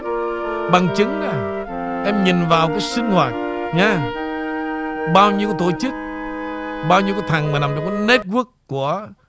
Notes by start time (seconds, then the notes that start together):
0.00 A#3 F4 A#4 D5
0.42 A3
0.84 G3 G4 E5
1.64 F3 C4 A4 F5
2.48 A#3 D4 A#4
2.88 C4 D#4
3.29 D4 F4
3.69 A#3 D4
4.12 D#4 G5
4.94 D#3
5.79 G#3 B4 G#5
7.41 G#4 D#5